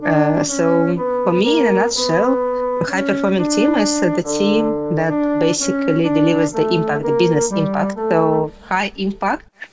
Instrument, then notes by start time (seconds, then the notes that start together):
bassoon
0.00 D4
0.47 C#4
0.96 B3
1.43 A#3
1.95 B3
2.87 C#4
3.36 D4
4.23 D3
5.07 D4
5.59 C#4
6.02 D4
6.52 A3
7.01 A#3
7.49 G3
7.95 A3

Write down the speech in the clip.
Uh, so for me, in a nutshell, high performing team is the team that basically delivers the impact, the business impact. So high impact,